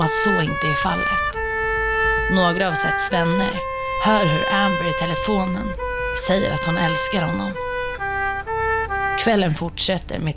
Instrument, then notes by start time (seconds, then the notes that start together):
oboe
0.00 A4
0.45 C#5
0.88 D5
1.33 A4
2.68 G4
3.10 B4
3.54 C5
5.77 B4
6.22 C5
7.54 B4
7.98 G4
8.46 A4
8.88 G4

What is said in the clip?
att så inte är fallet. Några av Seths vänner hör hur Amber i telefonen säger att hon älskar honom. Kvällen fortsätter med